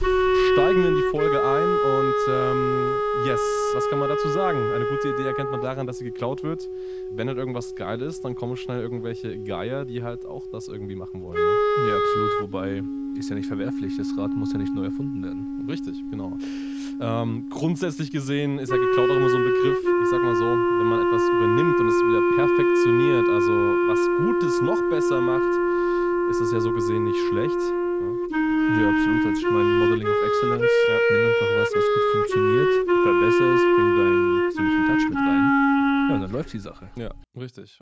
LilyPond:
\new Staff \with { instrumentName = "clarinet" } { \time 4/4 \tempo 4 = 53 fis'4 gis'2.~ | gis'4 fis'2.~ | fis'2 gis'4 cis'4~ | cis'1~ |
cis'8 fis'4 f'2~ f'8~ | f'1~ | f'4 dis'4 f'8 gis'8 ais'4 | gis'8 fis'8 f'4. dis'8 cis'4 | }